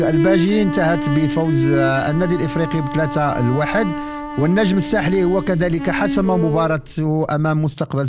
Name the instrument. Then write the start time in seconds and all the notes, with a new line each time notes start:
viola
0.00 E4
0.49 D4
1.44 E4
1.94 D4
5.77 C#4
6.23 A3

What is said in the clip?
الباجي انتهت بفوز آه، النادي الإفريقي بثلاثة الواحد والنجم الساحلي هو كذلك حسم مباراته أمام مستقبل